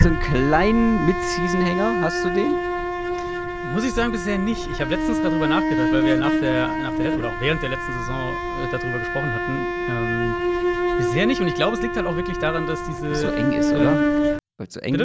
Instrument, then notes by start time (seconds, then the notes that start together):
cello
0.02 F4
4.78 D#4
7.20 F4
13.22 D4